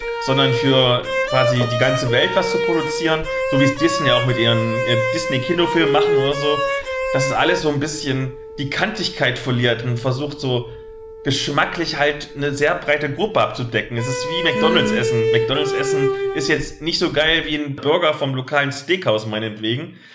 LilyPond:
\new Staff \with { instrumentName = "violin" } { \time 4/4 \tempo 4 = 116 ais'2 c''8 d''8 dis''4 | ais'2~ ais'16 c''4 cis''8.~ | cis''16 c''2~ c''8 ais'8 gis'8.~ | gis'16 cis''4 c''4 ais'8 a'4~ a'16~ |
a'1~ | a'1~ | a'2. b'4~ | b'4 a'4 g'2 | }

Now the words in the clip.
sondern für quasi die ganze Welt was zu produzieren, so wie es Disney auch mit ihren äh, Disney-Kinofilmen machen oder so, dass es alles so ein bisschen die Kantigkeit verliert und versucht so geschmacklich halt eine sehr breite Gruppe abzudecken. Es ist wie McDonalds mhm. Essen. McDonalds Essen ist jetzt nicht so geil wie ein Burger vom lokalen Steakhouse meinetwegen,